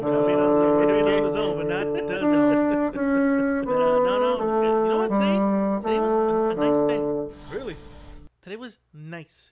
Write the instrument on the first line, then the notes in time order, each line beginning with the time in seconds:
bassoon
0.00 D3
2.20 D4
2.94 C#4
3.65 B3
4.38 A3
5.08 G3
5.82 A3
6.55 D3